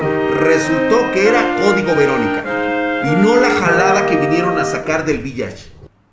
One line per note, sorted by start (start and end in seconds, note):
0.00 0.62 D#3
0.00 1.22 D#4
0.00 0.62 G4
0.00 1.21 D#5
0.62 1.21 C4
0.62 1.53 C5
1.21 1.82 D4
1.21 1.80 F4
1.21 1.85 F5
1.54 2.44 A#4
1.80 2.10 D#4
1.80 2.43 D#4
1.87 2.44 G5
2.11 2.41 D4
2.43 3.04 G#3
2.43 3.03 D#4
2.43 3.05 C5
2.43 3.66 F5
3.03 3.64 A#3
3.03 3.64 D4
3.03 3.33 A#4
3.33 3.63 G#4
3.64 4.85 D#3
3.64 4.85 A#3
3.64 4.85 G4
3.64 4.87 D#5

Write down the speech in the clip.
resultó que era Código Verónica. Y no la jalada que vinieron a sacar del Village